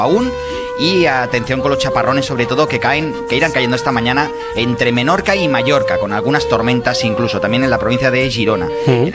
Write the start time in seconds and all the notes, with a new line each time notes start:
0.01 B4
1.53 C5
2.28 A#4
5.32 C5
6.08 A#4
6.85 C5
8.35 A#4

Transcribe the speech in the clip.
aún. Y atención con los chaparrones sobre todo que caen, que irán cayendo esta mañana entre Menorca y Mallorca, con algunas tormentas incluso también en la provincia de Girona. En